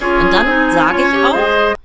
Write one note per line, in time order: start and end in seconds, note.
0.00 0.43 C#4
0.00 0.45 F4
0.00 0.87 G#4
0.00 0.42 C#5
0.45 0.89 C4
0.45 0.89 D#4
0.45 1.32 G#5
0.88 1.34 C#4
0.88 1.11 F4
0.88 1.31 C#5
1.11 1.32 G4
1.31 1.75 G#3
1.31 1.75 G#4
1.31 1.75 C5
1.31 1.75 D#5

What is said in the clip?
Und dann sage ich auch,